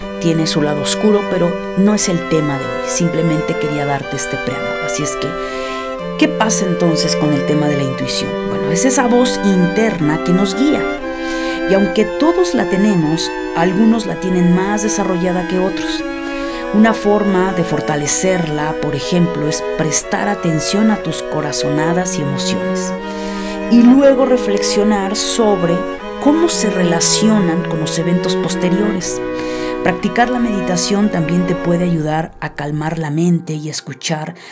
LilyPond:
<<
  \new Staff \with { instrumentName = "violin" } { \time 4/4 \tempo 4 = 60 d''2 e''4 f''4 | g''8 f''8 e''4 d''2~ | d''4 g''4 e''8 f''8 g''4 | a''2 gis''2~ |
gis''4 fis''2 dis''4 | e''4 dis''4 cis''4 dis''4 | b'4 cis''4 dis''4 cis''4~ | cis''4 b'4 dis''4 cis''4 | }
  \new Staff \with { instrumentName = "violin" } { \time 4/4 b'2 c''2 | d''4. c''2~ c''8 | b'2 g'4 c''4~ | c''4 b'2. |
cis''2 b'2 | cis''4. b'8 ais'2 | gis'4 fis'4 b'2 | ais'4 fis'2. | }
  \new Staff \with { instrumentName = "viola" } { \time 4/4 g'2. a'4 | g'2 a'2 | g'4 d'4 c'8 d'8 e'4 | f'4 fis'4 e'2~ |
e'2 dis'4 gis'4 | fis'2. dis'4~ | dis'4 cis'4 gis'2 | fis'8 e'8 dis'4 b4 cis'4 | }
  \new Staff \with { instrumentName = "cello" } { \time 4/4 g2 c'8 b8 a4 | b4 c'4 f2 | g2 c'2 | f'4 dis'4 e'4~ e'16 dis'8. |
cis'8 b8 a4 b2 | ais4 b4 fis4 g4 | gis4 ais4 gis8 fis8 e4 | fis4 b,4 b4 ais4 | }
>>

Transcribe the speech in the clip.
tiene su lado oscuro, pero no es el tema de hoy. Simplemente quería darte este preámbulo. Así es que ¿Qué pasa entonces con el tema de la intuición? Bueno, es esa voz interna que nos guía. Y aunque todos la tenemos, algunos la tienen más desarrollada que otros. Una forma de fortalecerla, por ejemplo, es prestar atención a tus corazonadas y emociones. Y luego reflexionar sobre cómo se relacionan con los eventos posteriores. Practicar la meditación también te puede ayudar a calmar la mente y escuchar